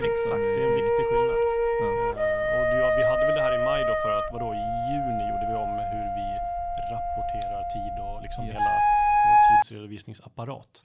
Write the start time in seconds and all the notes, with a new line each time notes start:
0.00 A#4
2.15 D#5
4.28 F5
8.55 G#5